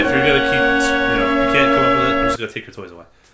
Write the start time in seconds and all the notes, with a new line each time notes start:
0.00 A#3 C#4 C#5 F#5
1.19 E5